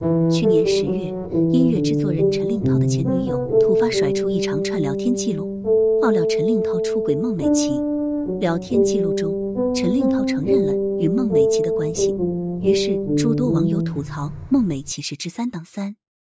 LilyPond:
\new Staff \with { instrumentName = "tuba" } { \time 4/4 \tempo 4 = 138 e4 a8 g8 fis4 e4 | d4 g4 c4 c'8 b8 | a4 g2.~ | g4 a2.~ |
a4 d'2 fis4 | g2 b4 c'4 | g2 a4. g8 | f4 g4 d4 e4 | }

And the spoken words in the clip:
去年十月，音乐制作人陈令涛的前女友突发甩出一长串聊天记录，爆料陈令涛出轨孟美岐。聊天记录中，陈令涛承认了与孟美岐的关系，于是诸多网友吐槽孟美岐是知三当三。